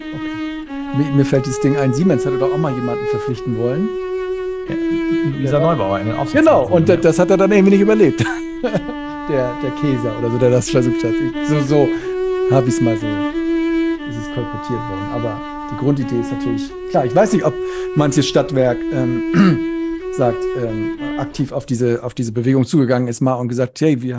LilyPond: \new Staff \with { instrumentName = "viola" } { \time 4/4 \tempo 4 = 90 dis'4 cis'4 gis'4 fis'4 | gis'4 fis'2 e'4 | dis'2 e'2~ | e'4 d'2. |
e'4 d'8 e'8 fis'4 e'8 d'8 | e'4 d'2. | cis'4 fis'2. | e'2 fis'4 e'8 d'8 | }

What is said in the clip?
Okay. Mir, mir fällt dieses Ding ein, Siemens hatte doch auch mal jemanden verpflichten wollen. Ja, Luisa Ja, Neubauer in den. Genau, und da- das hat er dann irgendwie nicht überlebt. der, der Käser oder so, der das versucht hat. Ich, so so habe ich es mal so, ist es kolportiert worden. Aber die Grundidee ist natürlich klar. Ich weiß nicht, ob manches Stadtwerk ähm, sagt, ähm, aktiv auf diese, auf diese Bewegung zugegangen ist mal und gesagt, hey, wir